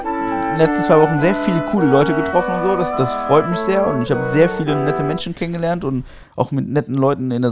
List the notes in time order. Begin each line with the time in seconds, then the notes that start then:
0.00 C#4 E4 A4 A5
0.30 G5
0.61 D4 F#5
1.17 G#3 B4 E5
1.75 A#3 C#4 F#4 F#5
2.06 E5
2.31 B3 D5
2.90 G#3 E4
3.48 A3 C#5
4.04 D#3 F#3 F#4 B4
4.37 A4
4.63 E3 B3 E4 G4